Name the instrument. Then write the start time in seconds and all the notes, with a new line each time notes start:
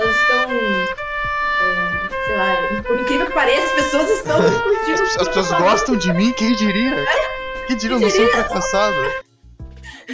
oboe
0.00 D5
0.47 C5
0.96 D5
2.10 C5
2.84 B4
3.29 C5
4.25 A#4
4.72 A4
5.20 B4
5.42 C5
5.63 D5
5.91 B4
6.13 C5
8.03 D5
8.51 C5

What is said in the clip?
Elas estão. é, sei lá, por incrível que pareça, as pessoas estão curtindo. As, as pessoas falando. gostam de mim, quem diria? Quem diria, eu não sou diria? fracassado.